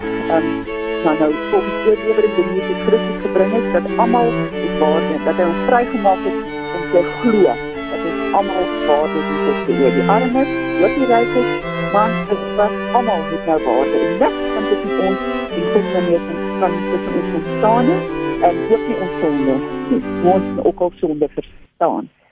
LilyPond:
<<
  \new Staff \with { instrumentName = "violin" } { \time 4/4 \tempo 4 = 93 a'4 cis''4 e''4 cis''4 | d''4 b'4 cis''4 d''4 | e''2 fis''2 | e''4 d''4 e''4 f''4 |
g''4 f''4 e''4 d''4~ | d''4 c''4 d''4 e''4 | d''8 c''8 b'2 c''4 | b'8 a'2~ a'8 g'4 | }
  \new Staff \with { instrumentName = "violin" } { \time 4/4 e'4 a'4 b'4 a'4~ | a'4 g'2 a'4 | b'4 a'2.~ | a'8 g'8 f'4 ais'4 a'4 |
c''4. b'8 c''4 b'4~ | b'4 a'4 g'2 | a'4 g'2.~ | g'2 fis'4 d'4 | }
  \new Staff \with { instrumentName = "viola" } { \time 4/4 cis'4 e'2. | d'2 e'4 d'4~ | d'4 cis'4 d'2 | cis'4 d'4 g'4 c'4 |
e'4 f'4 g'2~ | g'4 e'4 d'4 c'8 b8 | a4 d'2 c'8 d'8 | e'4 d'4. c'8 b4 | }
  \new Staff \with { instrumentName = "cello" } { \time 4/4 a,4 a4 gis4 a8 g8 | fis4 g4 fis8 e8 fis4 | g4 a4 d2 | a4 ais8 a8 g4 f4 |
c4 d4 e8 f8 g4~ | g4 a4 b4 c'4 | fis4 g4. fis8 e4 | d8 c8 d2 g,4 | }
>>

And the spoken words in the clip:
ehm um, nou nou volgens oorlewering deur Jesus Christus gebring is dat almal het waarde, dat hy ons vrygemaak het om te glo dat ons almal waarde het in God se oë. Die armes, ook die rykes, mans, was almal het nou waarde en niks kan tussen ons en God nou meer kon, kan tussen ons kon staan nie en ook nie ons sonde nie. Ons moet ook al sonde verstaan.